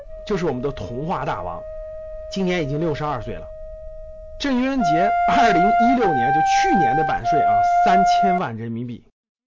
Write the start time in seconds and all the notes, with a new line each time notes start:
0.00 D#5
4.77 F5
5.99 G5
7.22 F5